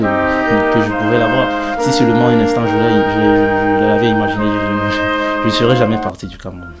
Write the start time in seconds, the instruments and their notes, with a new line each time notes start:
0.00 bassoon C4, clarinet D#4, oboe G4, flute D#5
0.45 bassoon A#3
0.87 bassoon G#3, oboe C5, flute F5
1.76 bassoon A#3, clarinet D4, oboe A#4
2.60 bassoon D#3, clarinet D#4, flute G5
4.35 bassoon G#3, oboe C5, flute D#5
5.66 flute F5
5.89 flute F#5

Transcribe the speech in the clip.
euh, que je pouvais l'avoir. Si seulement un instant je l'avais imaginé, je, ne serais jamais parti du Cameroun.